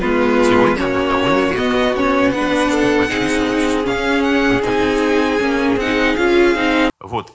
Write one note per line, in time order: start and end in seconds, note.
0.00 0.76 G#3
0.00 0.76 B3
0.00 0.77 F4
0.00 0.77 B4
0.76 1.53 A#3
0.76 1.53 C#4
0.76 2.32 F#4
0.76 1.55 C#5
1.56 1.95 B3
1.56 3.09 B3
1.56 1.95 D#5
1.96 2.34 C#4
1.96 2.31 C#5
2.31 3.08 D4
2.31 2.71 B4
2.31 3.85 F#5
2.71 3.09 A4
3.08 3.86 C4
3.08 3.83 D#4
3.08 6.90 G#4
3.83 4.60 C#4
3.83 4.63 C#4
3.83 4.23 F5
4.23 4.61 F#5
4.63 5.40 C4
4.63 5.38 D#4
4.63 5.79 G#5
5.38 5.76 A#3
5.38 5.77 C#4
5.76 6.14 C4
5.76 6.17 D#4
5.76 6.16 F#5
6.16 6.55 C#4
6.16 6.55 F4
6.16 6.90 F5
6.55 6.90 C4
6.55 6.90 D#4